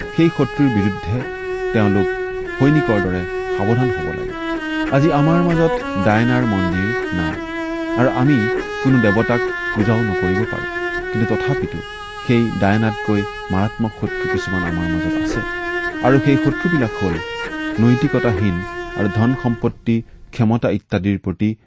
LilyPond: \new Staff \with { instrumentName = "cello" } { \time 4/4 \tempo 4 = 98 gis'2 fis'2 | f'4 fis'2 e'8 dis'8 | cis'4 b8 cis'8 dis'8 e'8 fis'8 dis'8 | e'4. fis'8 gis'8 f'8 fis'8 f'8 |
fis'4 f'4 fis'4 gis'4~ | gis'2. fis'8 f'8 | dis'4 f'4 dis'4 f'8 gis'8 | ais'8 dis'8 gis'8 fis'8 f'2 | }